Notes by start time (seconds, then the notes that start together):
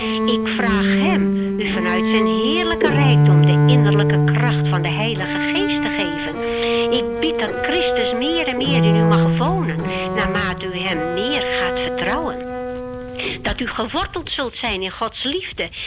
0.00 A3
0.57 G3
1.73 A3
2.89 D3
5.20 D4
6.34 A#3
7.49 B3
8.65 E3
9.82 F#3
10.92 B3